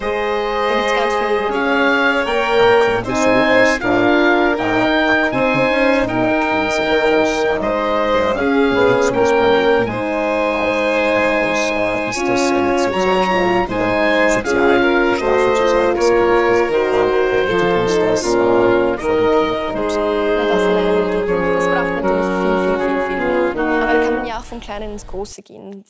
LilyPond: <<
  \new Staff \with { instrumentName = "oboe" } { \time 4/4 \tempo 4 = 79 dis''2 f''4 g''4 | gis''4 f''4 g''4 gis''4 | g''2 dis''4 f''4 | g''4 gis''2.~ |
gis''4 ais''4 gis''4 f''4 | dis''4 cis''4 c''2 | ais'4 dis''4 c''2 | cis''4 ais'4 gis'4 fis'4 | }
  \new Staff \with { instrumentName = "violin" } { \time 4/4 c''2 cis''2 | c''4 ais'2 c''4 | ais'2 c''4 gis'4 | ais'4 c''2. |
cis''2 c''4 gis'8 ais'8 | c''4 ais'2 a'4 | f'4 ais'4 gis'2~ | gis'4 fis'4. f'8 dis'4 | }
  \new Staff \with { instrumentName = "horn" } { \time 4/4 gis'2. ais'4 | dis'4 f'4 dis'2~ | dis'2. cis'4~ | cis'4 dis'2. |
f'4 fis'8 f'8 dis'4 f'4 | fis'8 f'4. fis'4 f'8 dis'8 | cis'4 dis'2. | cis'2~ cis'8 b8 ais4 | }
  \new Staff \with { instrumentName = "bassoon" } { \time 4/4 gis2 cis'4 ais4 | c'4 d'4 dis'4 c'8 cis'8 | dis'4 dis4 gis4 cis'8 b8 | ais4 gis2. |
cis'4 fis4 gis4 cis'4 | a4 ais4 dis4 f4 | ais,4 dis4 gis4 fis4 | f4 fis4 cis4 dis4 | }
>>